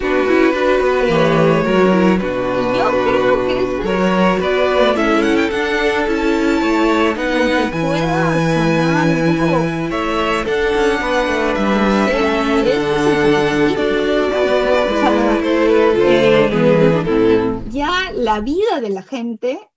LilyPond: <<
  \new Staff \with { instrumentName = "violin" } { \time 4/4 \tempo 4 = 109 b'2 cis''2 | b'2. cis''4 | d''4 e''8 fis''16 g''16 fis''4 a''4~ | a''4 fis''4 gis''2~ |
gis''2 e''4 fis''4~ | fis''4 e''2 fis''4~ | fis''4 d''2. | c''8 b'8 c''4 b'4 a'4 | }
  \new Staff \with { instrumentName = "violin" } { \time 4/4 fis'4 b'2 ais'4 | fis'2. ais'4 | b'4 a'2. | cis''4 b'2.~ |
b'2 cis''4 a'4 | b'2 a'2~ | a'2 b'2 | a'2 gis'4 e'4 | }
  \new Staff \with { instrumentName = "viola" } { \time 4/4 d'8 e'8 fis'4 g'4 fis'8 e'8 | d'2. fis'4~ | fis'4 e'4 d'4 e'4~ | e'4 dis'4 e'2~ |
e'2. d'4~ | d'2 cis'4 d'4~ | d'4 fis'2 e'4~ | e'4 f'8 d'8 b8 c'16 d'16 c'4 | }
  \new Staff \with { instrumentName = "cello" } { \time 4/4 b8 cis'8 d'8 b8 e4 fis4 | b,2. fis4 | b4 cis'4 d'4 cis'4 | a4 b4 e2~ |
e2 a4 d'8 cis'8 | b8 a8 g4 a4 d4~ | d4 d'4 b4 gis4 | a4 d4 e4 a,4 | }
>>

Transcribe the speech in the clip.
¿no? Eh, y yo creo que ese es, eh, aunque pueda sonar un poco cliché, eso es el capitalismo al final, ¿no? O sea, eh, ya la vida de la gente